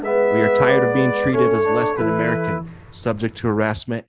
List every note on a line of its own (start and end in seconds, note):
0.00 1.30 G#3
0.00 1.32 B3
0.00 1.33 B4
0.00 0.68 E5
0.68 1.32 D5
1.31 1.97 A3
1.31 1.63 C#4
1.31 2.64 A4
1.31 1.96 C#5
1.63 1.96 D4
1.96 2.63 E3
1.96 2.64 E4
1.96 2.61 B4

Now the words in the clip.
We are tired of being treated as less than American, subject to harassment.